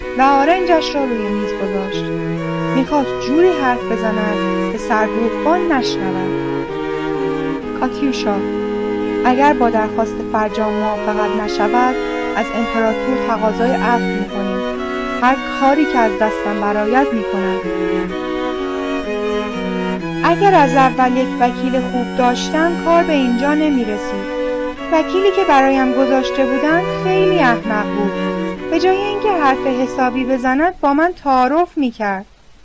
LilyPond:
<<
  \new Staff \with { instrumentName = "violin" } { \time 4/4 \tempo 4 = 63 b'2~ b'8 cis''8 dis''4 | cis''4 b'4 ais'2 | gis'2. dis''4 | f''2 fis''4 dis''8 e''8 |
fis''4 cis''2 dis''4~ | dis''4 gis''4 fis''2~ | fis''2 e''4 d''8 cis''8 | d''4 cis''4 b'2 | }
  \new Staff \with { instrumentName = "violin" } { \time 4/4 fis'4 gis'4. ais'8 b'4 | ais'4 gis'2 g'4 | dis'2. b'8 ais'8 | gis'4 cis''8 b'8 ais'4 fis'4 |
cis''8 b'4 gis'8 ais'8 gis'8 fis'4 | gis'8 ais'8 b'2 ais'4~ | ais'4 b'4 cis''4 b'4~ | b'4 ais'4 fis'2 | }
  \new Staff \with { instrumentName = "viola" } { \time 4/4 dis'2 e'4 fis'4~ | fis'8 e'8 dis'4 e'4 dis'8 cis'8 | b2. gis'8 fis'8 | f'8 dis'8 cis'2 b4~ |
b8 fis'8 gis'4 fis'8 e'8 dis'8 cis'8 | b4 e'8 dis'8 cis'8 b8 cis'4~ | cis'4 d'4 cis'8 fis'4. | g'8 e'8 cis'8 d'16 e'16 d'2 | }
  \new Staff \with { instrumentName = "cello" } { \time 4/4 b4 gis4 e4 b,4 | fis4 gis4 cis4 dis4 | gis,2. gis4 | cis'8 b8 ais8 gis8 fis4 b8 cis'8 |
dis'4 e'8 cis'8 ais8 fis8 b8 ais8 | gis8 fis8 e4 fis2~ | fis4 b4 ais4 b4 | e4 fis4 b,2 | }
>>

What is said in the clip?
و آرنجش را روی میز گذاشت. می‌خواست جوری حرف بزند که سرگروهبان نشنود. کاتیوشا اگر با درخواست فرجام موافقت نشود از امپراتور تقاضای عفو می‌کنیم. هر کاری که از دستم برایت می‌کنم. اگر از اول یک وکیل خوب داشتم کار به اینجا نمی رسید. وکیلی که برایم گذاشته بودن خیلی احمق بود. به جای اینکه حرف حسابی بزند با من تعارف می کرد.